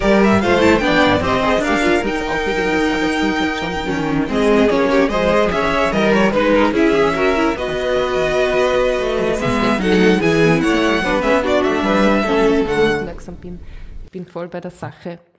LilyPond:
<<
  \new Staff \with { instrumentName = "violin" } { \time 4/4 \tempo 4 = 147 d''8 e''8 f''8 a''8 g''4 dis''4 | f''4 g''2.~ | g''2~ g''8 dis''4 cis''8~ | cis''8 dis''4 e''4 dis''8 cis''8 b'8~ |
b'8 e''2 dis''4.~ | dis''2. e''4 | fis''4 gis''4 fis''4. e''8 | d''8 e''2~ e''8 fis''4 | }
  \new Staff \with { instrumentName = "violin" } { \time 4/4 ais'4 c''4 d''4 c''4 | ais'1~ | ais'2~ ais'8 gis'4. | g'8 c''4 cis''4 ais'4 b'8 |
ais'8 gis'4 ais'4 b'4.~ | b'1 | a'4 gis'4 cis''4 b'4 | fis'4 b'4 a'2 | }
  \new Staff \with { instrumentName = "viola" } { \time 4/4 g'4 f'8 e'8 d'4 g'8 gis'8 | g'8 f'8 dis'2.~ | dis'4. cis'4 c'4 cis'8~ | cis'8 gis'2 ais'4 dis'8~ |
dis'8 e'8 gis'8 fis'8 e'8 fis'4.~ | fis'2. b4 | dis'4 e'2 d'8 cis'8 | d'2 cis'4 a4 | }
  \new Staff \with { instrumentName = "cello" } { \time 4/4 g4 a4 b4 c'4 | d'4 dis'2.~ | dis'4. dis4 gis4 ais8~ | ais8 gis4 cis'4 g4 gis8~ |
gis8 cis'2 b4.~ | b2 a4 gis4 | fis4 e4 a4 b4~ | b8 a8 g4 a4 d4 | }
>>